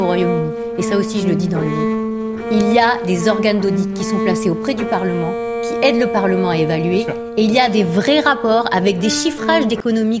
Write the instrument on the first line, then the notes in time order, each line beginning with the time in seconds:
double bass
0.00 A#3
0.78 A3
1.16 G3
1.59 A3
2.39 A#3
3.19 A3
3.62 G3
3.99 A3
4.80 A#3
9.01 D4
9.37 A3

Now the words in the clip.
au Royaume-Uni, et ça aussi, je le dis dans le livre, il y a des organes d'audit qui sont placés auprès du Parlement qui aident le Parlement à évaluer. Et il y a des vrais rapports avec des chiffrages d'économies